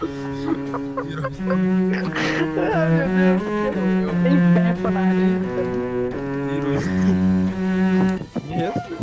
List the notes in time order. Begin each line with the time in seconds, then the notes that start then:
0.01 C#3
1.38 F#3
2.05 D#3
2.72 E3
3.04 F#3
3.38 G#3
3.74 F#3
4.09 F3
4.76 F#3
5.43 B2
6.14 C#3
6.83 F#2
7.51 F#3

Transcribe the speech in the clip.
ah, meu Deus, que Eu, eu, tem Peppa na Disney também. Little Stitch.